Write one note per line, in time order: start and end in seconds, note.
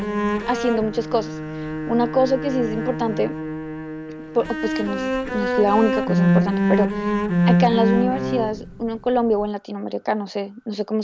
0.00 0.41 G#3
0.41 0.81 A#3
0.81 4.45 D#3
4.45 4.86 D#4
4.86 5.26 C4
5.28 5.67 B3
5.67 6.07 C4
6.07 6.47 F3
6.48 6.88 G3
6.88 7.29 G#3
7.29 7.70 F3
7.71 8.10 G3
8.10 8.50 C3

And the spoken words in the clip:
haciendo muchas cosas. Una cosa que sí es importante, pues que no es, la única cosa importante, pero acá en las universidades, uno en Colombia o en Latinoamérica, no sé, no sé cómo